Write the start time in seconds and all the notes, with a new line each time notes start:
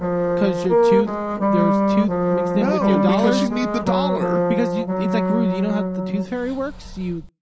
0.00 F3
0.68 A#3
1.06 G#3
1.39 G3
2.07 F3
2.79 G3
3.49 G#3
3.84 F#3
4.19 F3
4.86 F#3